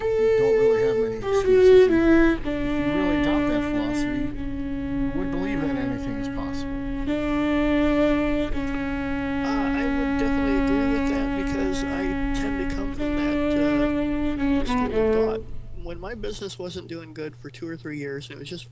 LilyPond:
\new Staff \with { instrumentName = "viola" } { \time 4/4 \tempo 4 = 125 a'2~ a'8 g'8 fis'4 | e'4 d'2.~ | d'4 cis'2.~ | cis'2~ cis'8. d'4~ d'16~ |
d'4.~ d'16 cis'2~ cis'16~ | cis'1~ | cis'2. d'4~ | d'2 cis'8 b8 a4 | }